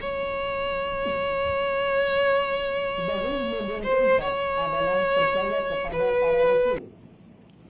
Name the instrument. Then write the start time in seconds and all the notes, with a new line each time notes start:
violin
0.00 C#5
3.83 C5
4.21 C#5
5.92 B4